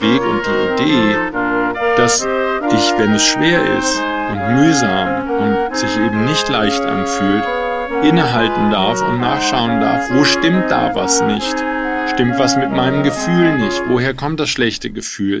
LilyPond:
<<
  \new Staff \with { instrumentName = "flute" } { \time 4/4 \tempo 4 = 137 cis''4 c''2 ais'4 | f''4 dis''4 f''4 g''4~ | g''4 gis''4 f''2 | fis''4 gis''2 f''4~ |
f''2 fis''4 gis''4 | ais''4 fis''4 f''4 cis''4 | dis''8 f''8 fis''4 gis''4 fis''4 | f''4 dis''2 cis''4 | }
  \new Staff \with { instrumentName = "oboe" } { \time 4/4 c''8 ais'4. a'4 f'4 | d''4 c''4 ais'2 | c''2 gis'2 | ais'4 gis'4 c''4 cis''4~ |
cis''2. b'4 | ais'4 c''4 gis'2~ | gis'4 ais'4 gis'2~ | gis'4 ais'4 gis'2 | }
  \new Staff \with { instrumentName = "clarinet" } { \time 4/4 cis'8 f'8 fis'8 c'8 f'8 dis'8 d'4 | ais'4 g'4 f'4 dis'4~ | dis'2 cis'2~ | cis'4 dis'4 gis'2~ |
gis'2 cis'4 f'4 | fis'4 dis'4 cis'4 f'4 | dis'4 cis'4 dis'2 | cis'4. c'16 ais16 c'4 f'4 | }
  \new Staff \with { instrumentName = "bassoon" } { \time 4/4 ais4 dis4 f4 ais,4 | ais4 c'4 d'4 dis'4 | c'4 gis4 cis4 cis'8 c'8 | ais4 c'4 gis4 cis'4~ |
cis'4 b4 ais4 gis4 | fis4 gis4 cis4 cis'4 | c'4 ais4 c'2 | cis'4 fis4 gis4 cis4 | }
>>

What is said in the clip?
Weg und die Idee, dass ich, wenn es schwer ist und mühsam und sich eben nicht leicht anfühlt, innehalten darf und nachschauen darf, wo stimmt da was nicht? Stimmt was mit meinem Gefühl nicht? Woher kommt das schlechte Gefühl?